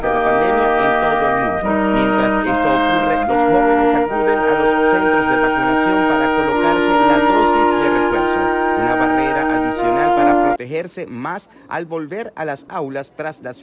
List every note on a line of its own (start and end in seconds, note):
0.00 1.62 D#3
0.00 1.63 A#3
0.00 1.64 G4
0.00 2.45 D#5
1.62 2.43 G3
1.62 3.26 D#4
1.62 2.44 A#4
2.44 3.28 G#3
2.44 3.26 C5
2.44 4.08 F5
3.27 4.05 A#3
3.27 4.08 D4
3.27 10.56 A#4
4.05 5.68 D#3
4.05 6.51 D#4
4.05 6.50 G5
5.68 6.49 D#4
6.49 8.11 D4
6.49 6.94 F4
6.49 7.71 A#5
6.94 7.31 D#4
7.31 8.93 F4
7.71 8.11 G#5
8.11 10.14 D#4
8.11 9.76 G5
8.94 9.75 D#4
9.75 10.56 F4
9.75 10.56 F5
10.15 10.55 D4